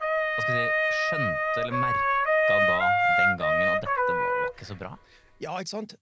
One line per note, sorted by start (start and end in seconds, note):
0.00 1.70 D#5
1.70 2.25 C#5
2.25 2.79 D#5
2.79 3.36 F5
3.39 3.82 D#5
3.85 3.96 C#5
3.96 4.53 B4